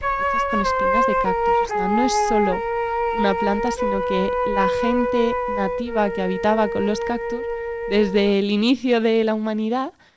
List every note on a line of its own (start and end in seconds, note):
0.01 0.63 C#5
0.63 1.24 C5
1.24 1.66 A#4
1.69 2.51 G#4
2.51 3.76 A#4
3.77 5.83 B4
5.83 8.33 A#4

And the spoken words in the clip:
hechas con espinas de cactus. O sea, no es solo una planta, sino que la gente nativa que habitaba con los cactus, desde el inicio de la humanidad,